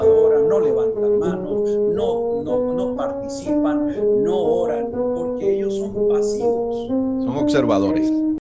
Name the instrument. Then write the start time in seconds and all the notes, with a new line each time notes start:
tuba
0.00 A3
0.95 G#3
1.24 F#3
1.49 G#3
1.96 A#3
2.48 B3
2.95 C#4
3.45 D4
3.95 G#3
4.43 A#3
4.92 B3
5.41 G3
5.94 G#3
6.40 A#3
6.88 C4
7.37 D4
7.86 D#4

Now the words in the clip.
adoran, no levantan manos, no, no, no participan, no oran, porque ellos son pasivos. Son observadores.